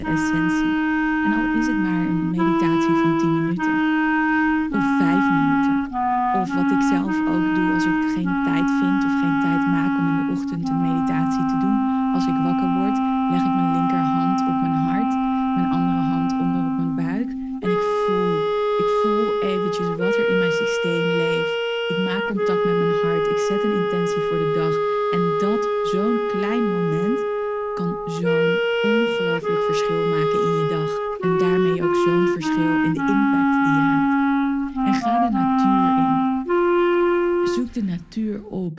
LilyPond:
\new Staff \with { instrumentName = "clarinet" } { \time 4/4 \tempo 4 = 51 dis'2 e'4 dis'4 | cis'4 b8 cis'8 dis'4 cis'4~ | cis'4 c'2.~ | c'2. gis'4~ |
gis'4 ais'2 gis'4~ | gis'1 | ais'4 gis'4. fis'8 f'8 dis'8 | cis'4. c'16 ais16 c'4 f'4 | }